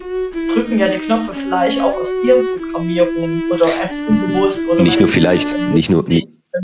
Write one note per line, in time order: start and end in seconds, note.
0.00 0.32 F#4
0.33 0.65 E4
0.65 1.29 D#4
1.32 1.93 C#4
1.93 2.57 F#4
2.58 3.87 E4
3.89 4.53 D4
4.55 5.13 E4
5.13 5.78 D4